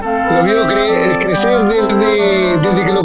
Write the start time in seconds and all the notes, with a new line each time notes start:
0.00 A3 C4 A4 F5
0.22 B3
0.45 C4 G4 E5
0.86 F3 A4 D5
1.31 G3 B3 G4
1.51 F4
1.70 A3 C4 C5
1.77 E4
2.15 F#3 A3 D4 D5
2.40 C5
2.60 G3 B3 B4
2.82 F#3 A4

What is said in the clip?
lo vio cre- crecer desde, desde que lo